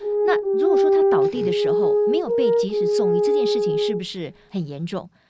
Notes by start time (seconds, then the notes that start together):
0.00 G#4
0.42 G4
1.33 G#4
2.26 A#4
2.68 G#4